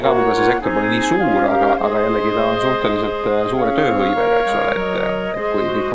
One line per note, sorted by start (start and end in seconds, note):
0.00 0.60 A#3
0.00 0.30 F#4
0.00 0.61 C#5
0.00 0.61 F#5
0.32 0.59 F4
0.59 1.20 C4
0.59 1.18 D#4
0.59 1.49 G#4
0.59 1.19 G#5
1.19 1.79 C#4
1.19 1.49 F4
1.19 1.79 F5
1.49 1.78 G4
1.49 1.77 A#4
1.77 3.58 G#3
1.77 4.16 G#4
1.77 3.55 C5
1.77 3.55 D#5
3.55 3.86 C#4
3.55 5.35 C#5
3.55 4.74 F5
3.86 4.14 C4
4.14 4.44 A#3
4.14 5.36 A#4
4.45 4.75 G#3
4.75 5.33 F#3
4.75 5.94 D#5
5.33 5.93 G#3
5.33 5.64 G#4
5.33 5.94 C5
5.64 5.94 F#4